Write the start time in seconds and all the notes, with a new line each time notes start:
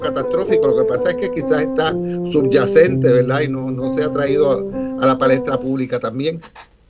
0.00 C4
0.20 B3
0.48 A3
0.97 B3
1.40 C4
1.88 F3
2.37 G3
2.86 C3
3.80 C4
4.24 G3
4.72 C4
5.19 B3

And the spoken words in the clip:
catastrófico. Lo que pasa es que quizás está subyacente, ¿verdad? Y no, no se ha traído a, la palestra pública también.